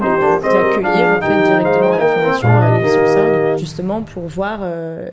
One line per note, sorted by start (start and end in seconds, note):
0.00 0.20 C4
0.00 0.20 D#4
0.00 0.41 G4
0.00 0.40 C5
0.20 0.42 A#3
0.20 0.40 D4
0.41 0.61 G#3
0.41 0.81 C4
0.41 0.59 C5
0.41 0.82 D#5
0.59 0.80 G3
0.59 0.79 A#4
0.80 1.20 F3
0.80 1.20 D4
0.80 1.21 G#4
0.80 1.21 F5
1.20 1.63 D#3
1.20 2.21 D#4
1.20 1.61 G4
1.20 1.61 G5
1.61 1.98 G#3
1.61 2.00 C5
1.61 1.81 F5
1.81 1.91 G5
1.91 2.00 G#5
1.98 2.39 A#3
1.98 2.40 A#4
1.98 2.40 G5
2.23 2.43 C4
2.41 2.81 A#2
2.41 2.81 D4
2.41 2.63 G#4
2.41 2.60 F5
2.60 3.65 G4
2.60 3.61 D#5
2.81 3.62 D#3
2.81 3.61 A#3